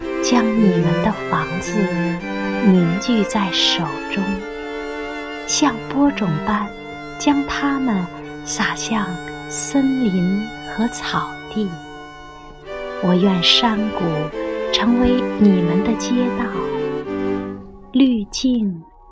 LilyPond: <<
  \new Staff \with { instrumentName = "violin" } { \time 4/4 \tempo 4 = 109 c''4. d''8 e''8 g''8 a''4 | g''4 f''4 g''4 a''4 | f''2. e''4 | f''2. fis''4~ |
fis''1~ | fis''2. d''4 | e''4 d''4 c''4 b'4 | a'4 b'4 a'4 g'4 | }
  \new Staff \with { instrumentName = "violin" } { \time 4/4 g'4 a'8 b'8 c''2 | b'4 c''4. ais'8 a'4~ | a'2. ais'4 | a'1~ |
a'1~ | a'2. g'4~ | g'2 a'4 d'4~ | d'4. g'4 fis'8 d'4 | }
  \new Staff \with { instrumentName = "viola" } { \time 4/4 e'4 f'4 g'4 f'8 e'8 | d'4 c'8 d'8 e'2 | d'1~ | d'1~ |
d'1~ | d'1 | c'4 d'4 e'8 fis'8 g'4 | d'2 c'4 b4 | }
  \new Staff \with { instrumentName = "cello" } { \time 4/4 c'4 f4 c4 f4 | g4 a8 ais8 c'4 cis'4 | d'2 d4 g4 | d1~ |
d1~ | d2. b4 | c'4 b4 a4 g4 | fis4 g4 d4 g,4 | }
>>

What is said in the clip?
将你们的房子凝聚在手中，像播种般将它们撒向森林和草地。我愿山谷成为你们的街道，绿径